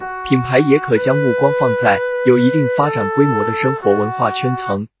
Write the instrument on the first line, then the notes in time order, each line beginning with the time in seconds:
trombone
0.00 F#4
0.94 B4
2.84 A4
3.81 F#4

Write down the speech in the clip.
品牌也可将目光放在有一定发展规模的生活文化圈层。